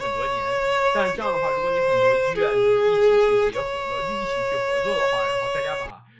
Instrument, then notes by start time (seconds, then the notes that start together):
violin
0.00 C#5
1.20 C5
2.34 G#4
3.52 C#5